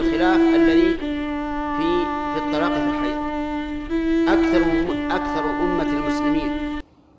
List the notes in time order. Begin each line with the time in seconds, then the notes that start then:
0.00 E4
1.00 D4
3.89 E4
4.87 D4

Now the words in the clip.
الخلاف الذي في في الطلاق في الحيض. أكثر أكثر أمة المسلمين